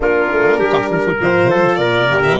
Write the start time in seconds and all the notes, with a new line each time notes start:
0.00 A#3 D4 F4 A#4
0.32 A3
0.58 G3 G4
0.92 A#4
1.20 F3 F4 C5
1.50 A4
1.75 A#3 A#4 D5
2.09 G4
2.23 E5